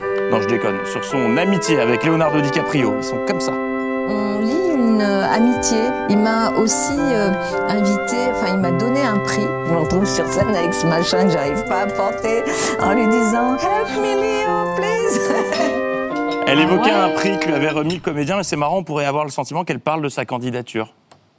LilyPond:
<<
  \new Staff \with { instrumentName = "trumpet" } { \time 4/4 \tempo 4 = 108 d''2 e''4 c''4 | d''4 e''2.~ | e''4 g''2 f''8 e''8 | f''8 g''4 f''2 e''8~ |
e''2 d''8 c''8 d''4 | f''2 e''4 f''4 | g''2 a''4 d''4 | dis''4 f''4 g''2 | }
  \new Staff \with { instrumentName = "horn" } { \time 4/4 b'2. a'4 | g'1~ | g'1~ | g'8 c''2 b'4 g'8~ |
g'1 | c''4 d''4 a'2 | d''4 c''2 b'4 | c''4 ais'2. | }
  \new Staff \with { instrumentName = "trombone" } { \time 4/4 g'2 e'2 | d'4 c'2.~ | c'4. d'2 c'8 | d'8 e'4 d'8 c'8 d'4 c'8~ |
c'2 e'4 d'4 | a'4 g'2 f'4~ | f'4 e'4 f'4 g'4~ | g'4 f'4 dis'2 | }
  \new Staff \with { instrumentName = "tuba" } { \time 4/4 g2 gis4 a4 | b4 c'2.~ | c'4. b2 c'8~ | c'8 e8 f8 g2 c8~ |
c2 c'4 b4 | a4 b4 cis'4 d'8 a8 | ais8 g8 c'4 f4 g4 | c'4 d'4 dis'2 | }
>>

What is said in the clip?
Non, je déconne, sur son amitié avec Leonardo DiCaprio. Ils sont comme ça. On lit une euh, amitié. Il m'a aussi euh, invité, enfin, il m'a donné un prix. Je me retrouve sur scène avec ce machin que j'arrive pas à porter en lui disant Help me, Leo, please. Elle Ah évoquait ouais un prix que lui avait remis le comédien, et c'est marrant, on pourrait avoir le sentiment qu'elle parle de sa candidature.